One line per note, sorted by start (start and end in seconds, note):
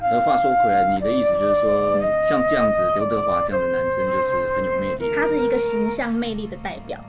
0.00 1.00 F5
1.00 2.00 D5
2.00 3.00 D#5
3.00 3.50 D5
3.51 4.99 C5
4.99 5.99 A#4